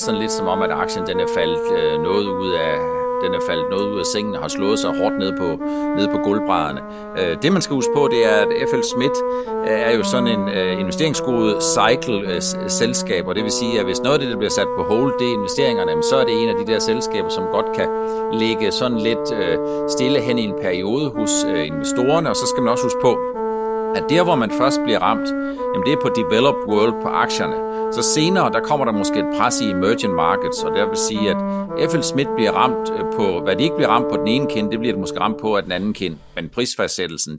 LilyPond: \new Staff \with { instrumentName = "bassoon" } { \time 4/4 \tempo 4 = 54 a4 ais4 b2 | cis'4 d'4 gis4 ais4 | b8 a8 g8 fis8 e4 fis4 | b,4 b4 ais4 a4~ |
a4 d2 d'8 cis'8 | b4 a4 d'8 cis'8 b4 | a2 d'8 cis'8 b8 a8 | g8 e8 a4 d2 | }